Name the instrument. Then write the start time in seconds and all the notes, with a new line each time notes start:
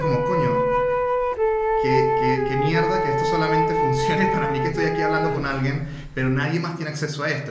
flute
0.00 B4
1.37 A4
2.37 G#4
2.72 A4
4.73 G#4